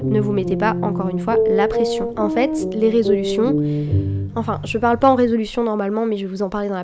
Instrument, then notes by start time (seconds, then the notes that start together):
tuba
0.00 C3
0.43 F3
1.29 A3
1.71 A#3
2.18 D#4
2.59 F#3
3.03 G3
3.44 D3
3.89 G2